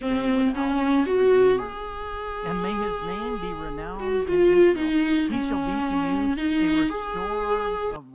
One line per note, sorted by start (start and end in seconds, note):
0.01 0.54 C4
0.54 1.06 C#4
1.06 1.58 F#4
1.58 3.97 G#4
3.99 4.26 F#4
4.28 4.75 F4
4.75 5.28 D#4
5.31 6.37 C#4
6.37 6.89 D#4
6.89 7.95 G#4